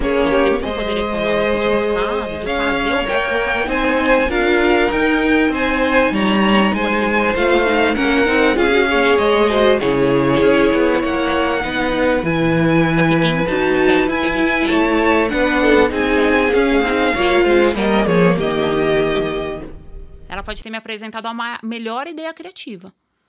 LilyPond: <<
  \new Staff \with { instrumentName = "violin" } { \time 4/4 \tempo 4 = 98 cis''4 dis''2. | f''4 g''4 gis''4 f''4 | g''4 gis''4 ais''4 gis''4 | f''4 fis''4 f''4 dis''4 |
cis''2 fis''2 | gis''2 a''4 gis''4 | a''4 fis''4 gis''4 f''4~ | f''4 dis''8 cis''8 dis''2 | }
  \new Staff \with { instrumentName = "violin" } { \time 4/4 gis'8 g'8 c''2. | cis''2 c''4 ais'4~ | ais'4 c''4 cis''4 c''4~ | c''4 ais'4 gis'8 cis''4 c''8 |
gis'2 cis''4 b'4~ | b'1 | cis''4 b'8 a'8 gis'2 | cis''8 c''8 ais'8 gis'8 g'2 | }
  \new Staff \with { instrumentName = "viola" } { \time 4/4 cis'4 gis'2.~ | gis'4 ais'4 dis'4 f'4 | dis'1 | f'8 dis'8 cis'8 dis'8 f'16 fis'16 gis'4 fis'8 |
e'2. dis'4 | e'2 fis'4 e'4~ | e'4 d'4 dis'4 cis'8 dis'8 | f'4 ais2. | }
  \new Staff \with { instrumentName = "cello" } { \time 4/4 ais4 gis2. | cis'4 ais4 c'4 d'4 | dis'4 c'4 g4 gis4 | a4 ais8 c'8 cis'4 gis4 |
cis4 cis'8 b8 ais4 b4 | e2 dis'4 e'4 | a4 b4 c'4 cis'8 c'8 | ais8 gis8 g8 f8 dis2 | }
>>